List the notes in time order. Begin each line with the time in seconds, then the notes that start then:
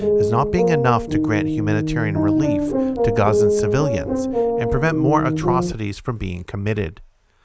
0.00 G#3
0.54 A#3
1.08 D#3
2.14 D#4
2.42 D4
2.71 C4
2.97 A#3
3.25 G#3
3.79 C#4
4.08 C4
4.33 A#3
4.86 D#3
5.43 F3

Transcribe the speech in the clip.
as not being enough to grant humanitarian relief to Gazan civilians and prevent more atrocities from being committed.